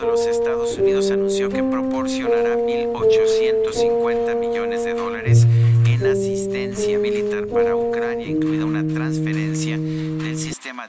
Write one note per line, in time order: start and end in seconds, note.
0.01 0.76 A#3
0.77 1.51 G3
1.51 2.23 C4
2.23 2.98 A#3
2.99 3.74 A3
3.75 5.25 A#3
5.26 6.00 A#2
6.00 6.74 G3
6.74 7.49 G#3
7.51 8.25 A#3
8.25 10.50 D#3